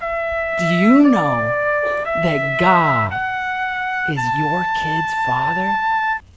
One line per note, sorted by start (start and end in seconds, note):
0.00 1.03 E5
1.03 2.05 D5
2.05 3.08 E5
3.10 4.13 F#5
4.16 6.20 A5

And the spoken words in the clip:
Do you know that God is your kid's father?